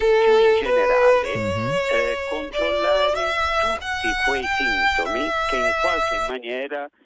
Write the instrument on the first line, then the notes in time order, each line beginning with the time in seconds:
violin
0.00 A4
0.64 B4
1.24 C#5
2.52 D5
3.15 E5
3.81 F#5
4.42 G5
5.05 E5